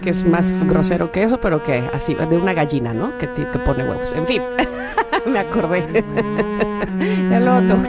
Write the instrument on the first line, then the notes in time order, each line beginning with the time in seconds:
cello
0.00 F#3
0.98 A#3
2.93 B3
4.91 A#3
5.88 G#3
6.87 F#3